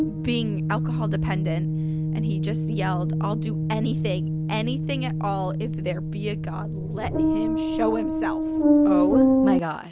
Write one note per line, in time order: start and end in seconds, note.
0.00 7.13 D#3
7.14 8.60 D#4
8.60 9.09 D4
9.10 9.59 C4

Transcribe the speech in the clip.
being alcohol dependent and he just yelled, I'll do anything, anything at all if there be a God, let him show himself. Oh my gosh.